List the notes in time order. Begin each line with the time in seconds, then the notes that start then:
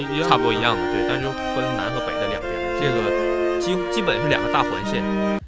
0.00 D#4 G4 A#4 G5
0.64 D4 F4
1.21 C4 D#4 D#5
1.81 A#3 D5
2.41 A3 F4 C5 F5
3.03 D#5
3.61 A#3 A#4 D5
4.20 D4
4.81 G3 D#4 D#5